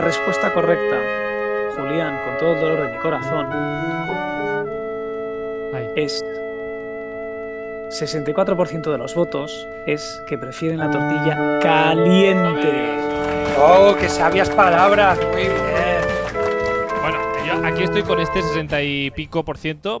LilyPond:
<<
  \new Staff \with { instrumentName = "trumpet" } { \time 4/4 \tempo 4 = 103 e''4 dis''2 e''4~ | e''2 fis''2 | e''1~ | e''1~ |
e''2~ e''8 fis''4.~ | fis''8 e''4 fis''2~ fis''8~ | fis''2 e''4 d''4 | e''4 c''4 b'4 c''4 | }
  \new Staff \with { instrumentName = "horn" } { \time 4/4 cis''4 c''2 cis''4~ | cis''4 a'2.~ | a'1~ | a'1~ |
a'2.~ a'8 d''8~ | d''8 cis''4 d''2~ d''8~ | d''2 c''2 | b'4 a'4 gis'4 a'4 | }
  \new Staff \with { instrumentName = "trombone" } { \time 4/4 gis'1~ | gis'4 e'2 d'4 | cis'1~ | cis'1~ |
cis'2~ cis'8 d'4 a'8~ | a'1~ | a'1 | e'1 | }
  \new Staff \with { instrumentName = "tuba" } { \time 4/4 cis'4 gis2 cis'4~ | cis'4. cis8 d8 e8 fis8 gis8 | a1~ | a1~ |
a2~ a8 d4 d'8~ | d'8 a4 d'2~ d'8~ | d'2 a8 g8 fis4 | gis4 a4 e4 a4 | }
>>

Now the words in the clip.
respuesta correcta, Julián, con todo el dolor de mi corazón, es 64% de los votos es que prefieren la tortilla caliente. oh, qué sabias palabras, muy bien. Bueno, yo aquí estoy con este 60 y pico por ciento,